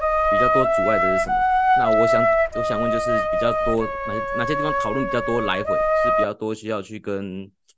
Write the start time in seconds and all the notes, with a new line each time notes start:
0.00 D#5
0.62 E5
1.26 F#5
1.84 E5
2.51 D#5
3.79 C#5
5.65 D#5